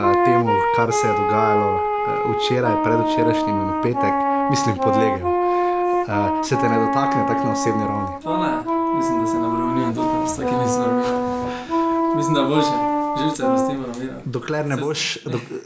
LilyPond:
\new Staff \with { instrumentName = "saxophone" } { \time 4/4 \tempo 4 = 139 f'4 ais'4 gis'2~ | gis'2 dis'2~ | dis'4 cis'2 c'4 | f'2 dis'4 cis'4~ |
cis'2. dis'4 | e'2. dis'4 | b2. e'4~ | e'4 d'2 c'4 | }